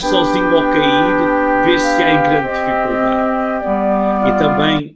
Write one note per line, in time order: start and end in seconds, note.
0.00 2.40 B3
0.00 2.42 D4
0.00 4.20 G4
0.00 1.80 G5
1.81 2.42 F5
2.41 3.61 C4
2.41 3.60 C4
2.41 3.60 D#5
3.60 4.80 B3
3.60 4.80 D5
3.66 4.80 G3
4.20 4.80 F4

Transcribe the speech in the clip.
sozinho ao cair, vê se há em grande dificuldade. E também,